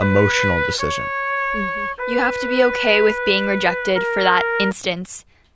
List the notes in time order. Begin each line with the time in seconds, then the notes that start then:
0.00 B4
0.78 C#5
1.98 B4
3.94 A#4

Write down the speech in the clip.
emotional decision. Mm-hmm. You have to be okay with being rejected for that instance